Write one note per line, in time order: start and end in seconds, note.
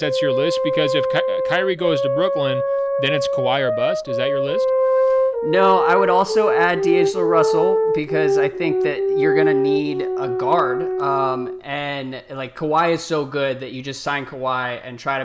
0.00 1.78 C5
1.78 3.57 C#5
3.57 4.02 D#5
4.05 4.47 C#5
4.47 5.33 C5
5.33 6.22 A#4
6.25 6.70 A4
6.71 7.12 G4
7.12 8.02 A4
8.06 8.51 G4
8.52 8.94 F#4
8.94 9.83 G4
9.83 11.63 F#4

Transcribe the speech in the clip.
That's your list. Because if Ky- Kyrie goes to Brooklyn, then it's Kawhi or bust. Is that your list? No, I would also add D'Angelo Russell because I think that you're going to need a guard. Um, and like Kawhi is so good that you just sign Kawhi and try to